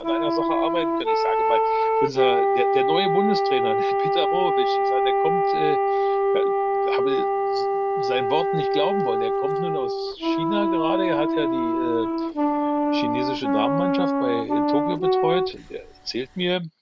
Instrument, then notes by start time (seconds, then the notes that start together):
saxophone
0.00 E4
1.03 A4
2.10 G4
10.16 E4
12.32 D4
13.39 C#4
14.45 D4
14.98 F#4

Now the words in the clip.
an einer Sache arbeiten können. Ich sage mal, unser der, der neue Bundestrainer, Peter Borovic, ich sage, der kommt, äh, ja, habe sein Wort nicht glauben wollen. Der kommt nun aus China gerade. Er hat ja die äh, chinesische Damenmannschaft bei in Tokio betreut. Der erzählt mir,